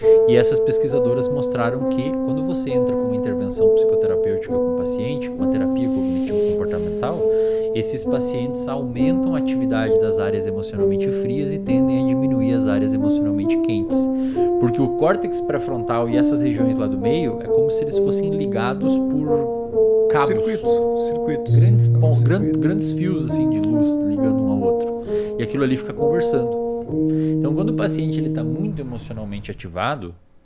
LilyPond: \new Staff \with { instrumentName = "tuba" } { \time 4/4 \tempo 4 = 67 a4 b4 c'4 b4 | a4 b4 c'4 gis4 | a4 b4 c'4 a4 | g4 c'4. d'8 e'8 c'8 |
f'2 d'8 c'8 ais8 a8 | g4 c'8 ais8 a4 ais4 | ais,4 dis4 dis'8 d'8 c'8 ais8 | gis4 ais4 dis2 | }